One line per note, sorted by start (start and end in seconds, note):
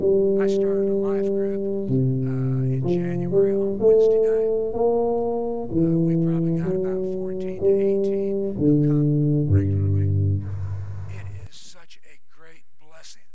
0.00 1.88 G3
1.88 2.83 C3
2.84 3.31 F3
3.31 3.78 G3
3.80 4.73 A3
4.73 5.68 A#3
5.71 6.62 E3
6.62 7.58 F#3
7.60 8.55 G3
8.58 9.48 D3
9.48 10.43 G2